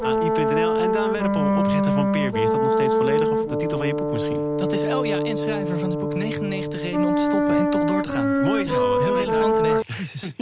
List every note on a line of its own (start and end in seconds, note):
0.00 1.15 A3
1.17 2.31 G3
2.31 3.45 A3
3.45 6.90 D3
6.90 8.06 D4
8.07 8.65 C#4
8.67 9.25 B3
9.26 9.82 A3